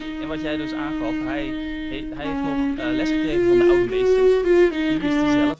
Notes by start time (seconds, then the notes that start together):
0.00 D#4
2.21 C#4
2.78 D#4
3.32 F4
3.89 F#4
4.43 F4
4.71 D#4
5.01 D4